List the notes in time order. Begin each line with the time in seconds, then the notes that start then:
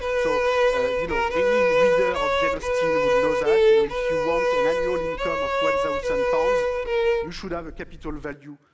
0.00 B4
1.08 A#4
1.30 B4
2.14 C#5
2.61 B4
3.44 A4
3.89 B4
5.17 C#5
6.02 B4
6.85 A#4